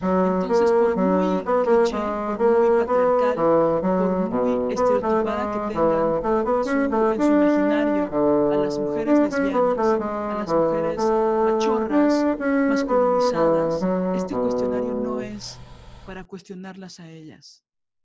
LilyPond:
\new Staff \with { instrumentName = "bassoon" } { \time 4/4 \tempo 4 = 126 fis4 ais4 fis4 b8 ais8 | gis4 ais4 b4 e4 | fis4 b,4 b8 a8 gis4 | e4 a8 b8 cis'8 a8 d'4~ |
d'4 d2 d'8 cis'8 | b8 a8 gis4 e4 a4~ | a4 d'4 cis'4 b4 | e4 fis4 b,2 | }